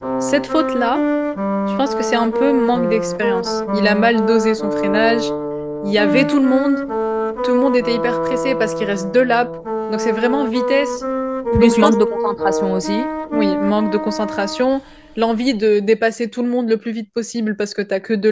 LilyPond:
\new Staff \with { instrumentName = "bassoon" } { \time 4/4 \tempo 4 = 131 c4 c'4 d'4 g4 | a4 ais4 f4 ais8 a8 | g4 a4 d2~ | d4 d'4 cis'4 a4 |
b4 e2.~ | e4 a2 b4 | c'4 ais2 dis4 | dis'4 d'4 dis'2 | }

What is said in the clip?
cette faute-là, je pense que c'est un peu manque d'expérience. Il a mal dosé son freinage. Il y avait Mm. tout le monde. Tout le monde était hyper pressé parce qu'il reste deux laps. Donc c'est vraiment vitesse. Donc, Plus je manque pense- de concentration aussi. Oui, manque de concentration, l'envie de dépasser tout le monde le plus vite possible parce que t'as que deux